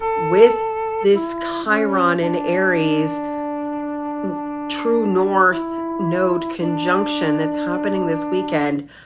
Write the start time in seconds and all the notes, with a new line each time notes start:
0.00 A4
1.11 E4
1.64 C#4
2.18 D4
5.46 E4
6.57 D4